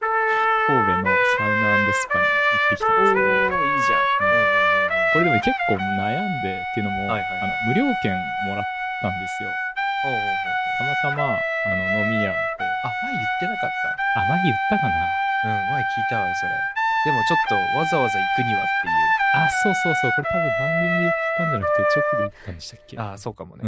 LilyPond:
\new Staff \with { instrumentName = "trumpet" } { \time 4/4 \tempo 4 = 86 a'4. b'8 c''4 d''4 | a'8 b'8 cis''4 d''4 e''8 f''16 g''16 | f''16 fis''2.~ fis''8.~ | fis''2 g''4 fis''4 |
e''2 fis''2 | g''1 | a''4 g''2 a''8 g''8 | fis''4 e''2 d''4 | }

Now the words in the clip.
神戸のサウナスパに行ってきたんですけど、おー、いいじゃん。ううんんうんうんうん。これでもね結構悩んでっていうのも、はいはいはいあの無料券もらったんですよ。ほうほうほうたまたま、あの、飲み屋で、あ、前言ってなかった？あ、前言ったかなうん、前聞いたわ、それ。でもちょっとわざわざ行くにはっていう。あ、そうそうそう。これ多分番組で言ったんじゃなくて直で言ったんでしたっけ？ああ、そうかもね。